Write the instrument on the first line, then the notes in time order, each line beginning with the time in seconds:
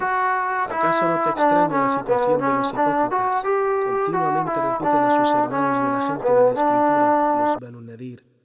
trombone
0.00 F#4
0.70 E4
1.36 D4
1.70 C#4
2.07 B3
2.39 C#4
2.76 D4
3.10 F#4
3.44 G4
4.12 F#4
4.46 E4
4.83 D4
5.50 C#4
6.22 B3
6.55 D4